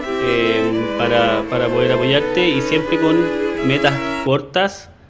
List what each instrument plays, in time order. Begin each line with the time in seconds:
0.00 cello C4, violin G4 E5
0.06 viola E4
0.41 violin A4
0.71 cello G#3, violin B4 D5
1.43 cello A3, violin A4 C5
2.15 cello B3, viola D#4, violin B4
2.52 cello C#4
2.84 cello D4, viola E4, violin G#4
3.56 cello C#4, violin E5
3.93 violin A#4